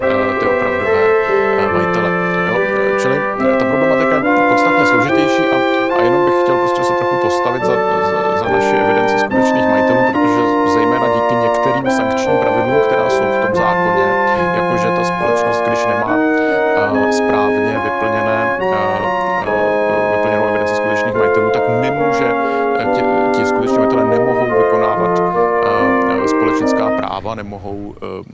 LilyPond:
<<
  \new Staff \with { instrumentName = "trumpet" } { \time 4/4 \tempo 4 = 71 e''2 d''2 | e''4 f''4 g''4 a''4~ | a''2 g''4 a''4 | ais''2 g''2 |
a''4 gis''2 fis''4 | gis''2 ais''4 gis''4~ | gis''4 f''2. | dis''2 d''4 c''8 d''16 dis''16 | }
  \new Staff \with { instrumentName = "horn" } { \time 4/4 c''2. b'4 | c''4 b'4 c''2~ | c''4 d''4 ais'4 c''4 | ais'4 d''4 c''2~ |
c''2 d''4 ais'4 | gis'4 cis''2 c''4~ | c''2 ais'8 gis'8 g'4~ | g'4 c''8 a'8 ais'2 | }
  \new Staff \with { instrumentName = "trombone" } { \time 4/4 g'4 a'2 g'4~ | g'4 f'4 g'4 f'4~ | f'4 a'4 d'4 dis'4 | f'2 e'8 d'8 e'4 |
f'2. dis'4~ | dis'4 f'4 fis'8 f'8 dis'4~ | dis'4 f'8 dis'8 cis'4 d'4 | dis'4 f'2 g'8 dis'8 | }
  \new Staff \with { instrumentName = "tuba" } { \time 4/4 c'8 b8 a8 g8 f4 g4 | c'4 d'4 e'4 f'4~ | f'4 fis4 g4 c'4 | d'4 ais4 c'8 ais8 a8 g8 |
f8 g8 f4 ais4 dis'8 cis'8 | c'4 cis'4 fis4 gis4~ | gis4 a4 ais4 b4 | c'8 ais8 a8 f8 ais8 c'8 dis'8 c'8 | }
>>